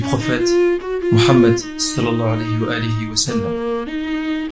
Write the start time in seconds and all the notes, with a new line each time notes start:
0.00 C#4
0.19 D#4
0.37 F4
0.81 F#4
1.01 F4
1.60 D#4
3.28 A#3
3.86 D#4